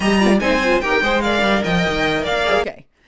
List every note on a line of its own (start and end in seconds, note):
0.00 0.40 G3
0.00 0.19 G4
0.00 0.20 D#5
0.00 0.38 A#5
0.20 0.39 F4
0.20 0.41 D5
0.39 0.81 C4
0.39 0.60 D#4
0.39 0.82 C5
0.39 0.80 G#5
0.64 0.83 F4
0.80 1.01 D#4
0.80 1.03 G4
0.80 1.03 A#4
0.80 1.21 G5
1.01 1.41 G#3
1.01 1.23 G#4
1.01 1.23 C5
1.21 2.45 A#4
1.21 1.63 D5
1.21 1.62 F5
1.41 1.62 G3
1.63 1.86 F3
1.63 2.23 D#5
1.63 2.25 G5
1.87 2.25 D#3
2.23 2.64 A#3
2.23 2.64 D5
2.23 2.64 F5
2.45 2.64 G#4